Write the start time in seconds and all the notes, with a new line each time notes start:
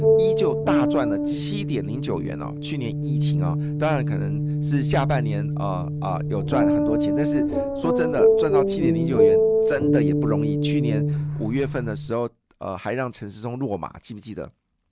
0.00 A3
0.66 D4
1.30 D3
6.51 D4
7.52 C#4
7.83 B3
8.18 A3
8.49 G3
8.79 E3
9.13 A3
9.80 D3